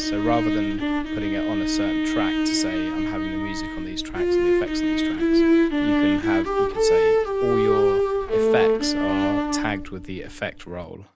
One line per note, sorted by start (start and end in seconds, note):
0.00 0.78 D#4
0.79 1.04 D4
1.04 4.14 D#4
4.14 4.66 F4
4.66 5.17 D#4
5.19 5.70 E4
5.70 6.22 D4
6.23 6.45 E4
6.45 6.71 G4
6.75 7.24 A4
7.24 8.28 G4
8.29 8.79 A3
8.79 9.83 D4